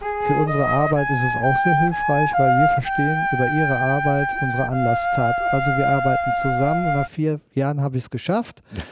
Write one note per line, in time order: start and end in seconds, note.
0.01 0.46 G#4
0.46 0.93 D#5
0.95 1.42 G#5
1.42 1.89 G5
1.90 2.33 G#5
2.33 2.80 F5
2.83 4.71 G5
4.71 7.07 F5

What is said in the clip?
für unsere Arbeit ist es auch sehr hilfreich, weil wir verstehen über ihre Arbeit unsere Anlasstat. Also wir arbeiten zusammen und nach vier Jahren habe ich es geschafft.